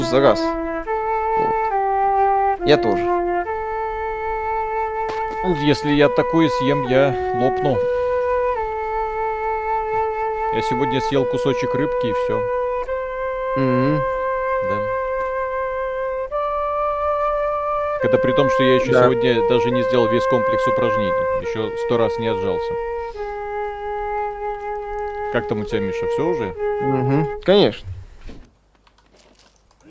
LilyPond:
\new Staff \with { instrumentName = "flute" } { \time 4/4 \tempo 4 = 70 e'4 a'4 g'4 f'4 | a'2. b'4 | fis'4 b'4 a'2~ | a'4 b'2 c''4~ |
c''2. d''4~ | d''4 c''4 ais'4 c''4~ | c''4 ais'2 gis'4~ | gis'2 ais'4 gis'4 | }